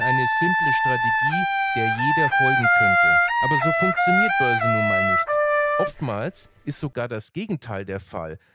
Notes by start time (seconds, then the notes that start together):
0.00 A5
1.31 G5
1.97 A5
2.30 G5
2.63 F5
3.28 A#5
3.61 E5
3.96 F5
4.29 G5
4.60 E5
5.27 D5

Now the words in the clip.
eine simple Strategie, der jeder folgen könnte. Aber so funktioniert Börse nun mal nicht. Oftmals ist sogar das Gegenteil der Fall.